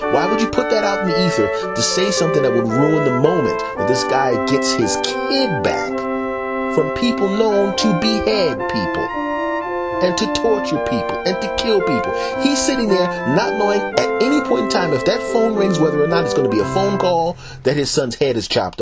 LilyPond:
<<
  \new Staff \with { instrumentName = "trumpet" } { \time 4/4 \tempo 4 = 112 d''4 fis''4 e''4 d''4~ | d''4 e''4 c''4 d''4 | e''4 g''4. f''8 e''4~ | e''2 g''2 |
a''4 ais''4 a''2 | g''2 f''8 g''4. | a''4 g''4 f''4 e''4~ | e''4 d''4.~ d''16 c''4~ c''16 | }
  \new Staff \with { instrumentName = "horn" } { \time 4/4 a'4 d''4 cis''4 d''8 c''8~ | c''4 b'4 a'4 g'4~ | g'1~ | g'2 c''2~ |
c''4 d''4 c''4 d''4~ | d''4 c''2.~ | c''4 b'4 a'4 g'4 | a'2 g'2 | }
  \new Staff \with { instrumentName = "trombone" } { \time 4/4 fis'8 g'8 a'2. | g'4 e'2 d'4 | c'4 d'8 c'8 d'4 c'4~ | c'2 e'8 f'8 g'8 e'8 |
f'1~ | f'4 e'4 f'4 e'4 | f'8 e'8 d'4 c'2~ | c'2 b4 e'4 | }
  \new Staff \with { instrumentName = "tuba" } { \time 4/4 d'2 a4 fis4 | g4 gis4 a4 b4 | c'4 b2 c'4~ | c'2~ c'8 d'8 e'8 c'8 |
f'8 e'8 d'8 e'8 f'8 e'8 d'8 c'8 | ais2 a8 ais8 c'4 | f4 g4 a8 b8 c'8 b8 | a8 g8 f4 g4 c4 | }
>>